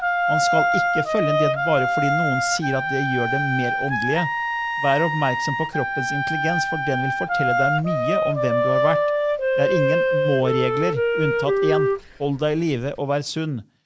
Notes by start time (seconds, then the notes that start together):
0.00 F5
1.05 D#5
1.55 F5
2.61 G5
3.89 G#5
4.14 A#5
5.72 G5
7.28 F5
7.83 D#5
8.34 D5
9.38 C5
10.42 A4
10.94 A#4
11.45 G4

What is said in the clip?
Man skal ikke følge en diett bare fordi noen sier at det gjør det mer åndelige. Vær oppmerksom på kroppens intelligens, for den vil fortelle deg mye om hvem du har vært. Det er ingen må-regler, unntatt én. Hold deg i live og vær sunn.